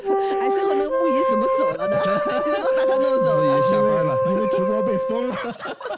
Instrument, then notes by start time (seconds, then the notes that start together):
saxophone
0.00 G4
0.87 C5
1.77 D5
2.60 C5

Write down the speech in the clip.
哎，最后那个木椅怎么走了呢？你怎么把他弄走的木椅？下班了，因为直播被封了，